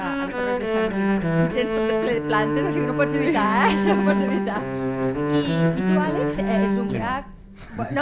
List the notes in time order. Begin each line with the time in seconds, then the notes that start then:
0.00 C#4
0.31 B3
0.61 A3
0.91 G3
1.22 E3
1.50 A3
2.11 D3
3.32 G3
4.57 C3
5.14 D3
5.46 E3
5.77 F#3
6.04 D3
6.36 G3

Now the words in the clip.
a Torres de Sant Nui, i tens tot de ple de plantes, o sigui, no pots evitar, eh? No pots evitar. I, i tu, Àlex, eh, ets un Jo no. Crac... No.